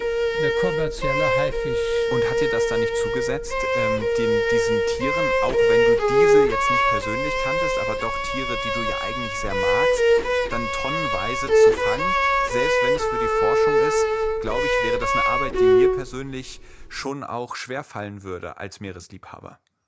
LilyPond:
\new Staff \with { instrumentName = "viola" } { \time 4/4 \tempo 4 = 120 ais'2 c''4 ais'4~ | ais'2. c''4 | ais'2 c''4 ais'4 | gis'4 cis''4 c''2 |
cis''2. b'4 | ais'8 b'8 cis''2 a'8 b'8 | cis''4 b'4 a'2~ | a'4 b'4 cis''4 fis'4 | }